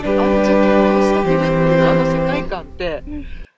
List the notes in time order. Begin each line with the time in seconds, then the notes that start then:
0.00 G3 D4 G4 B4
1.23 E3 C4 C5